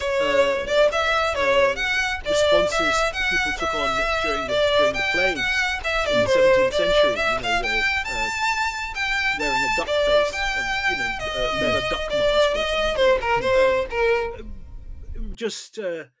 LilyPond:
\new Staff \with { instrumentName = "violin" } { \time 4/4 \tempo 4 = 134 cis''4. d''8 e''4 cis''4 | fis''4 d''4 e''4 fis''4 | e''2 d''4 g''4 | fis''4 e''8 d''8 c''4 d''4 |
e''8 f''8 g''4 a''2 | g''4 a''4 d''4 g''4~ | g''4 dis''2 d''4 | dis''4 c''8 ais'8 c''4 ais'4 | }